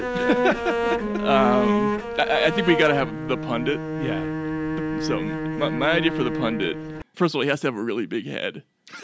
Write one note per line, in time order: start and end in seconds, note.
0.00 0.50 B3
0.52 0.99 A#3
0.99 1.99 G#3
1.99 2.99 A#3
3.01 7.01 D#3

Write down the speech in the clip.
Yeah. um, I, I think we got to have the pundit. yeah. The- So my, my idea for the pundit, first of all, he has to have a really big head,